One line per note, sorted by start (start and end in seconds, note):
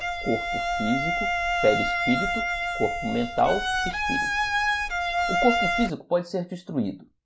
0.00 3.44 F5
3.44 3.93 F#5
3.93 4.89 G#5
4.89 5.87 F5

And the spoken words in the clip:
corpo físico, perispírito, corpo mental espírito. O corpo físico pode ser destruído,